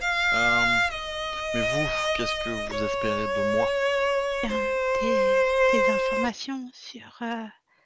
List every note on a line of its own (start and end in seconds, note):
0.00 0.90 F5
0.90 2.69 D#5
2.70 4.48 C#5
4.48 6.27 C5